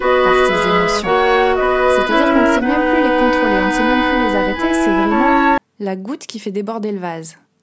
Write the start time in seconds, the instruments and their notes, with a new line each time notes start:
0.00 bassoon B3, clarinet F#4, oboe B4, flute D#5
0.48 bassoon G#3, clarinet G#4, flute E5
1.02 bassoon A#3, clarinet F#4, oboe C#5, flute F#5
1.55 bassoon B3, oboe B4, flute D#5
2.07 bassoon C#4, clarinet E4, flute E5
2.34 oboe A#4
2.60 bassoon B3, clarinet D#4, oboe B4, flute F#5
4.53 clarinet E4, bassoon E4, flute G#5
5.10 bassoon C#4, oboe C#5, flute A5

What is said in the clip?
par ces émotions. C'est-à-dire qu'on ne sait même plus les contrôler, on ne sait même plus les arrêter, c'est vraiment la goutte qui fait déborder le vase.